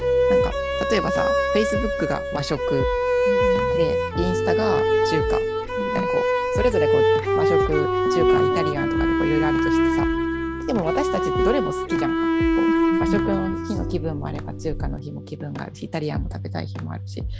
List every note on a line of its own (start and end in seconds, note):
0.00 0.51 B4
0.51 2.56 C#5
2.56 4.10 B4
4.10 5.65 A4
5.68 6.71 B4
6.71 7.23 A4
7.25 7.72 G4
7.72 8.76 F#4
8.76 10.82 E4
10.85 11.88 F#4
11.88 13.95 E4